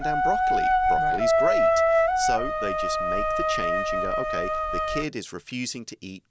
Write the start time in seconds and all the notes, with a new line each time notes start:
0.00 F#5
1.19 E5
2.07 F#5
2.37 D#5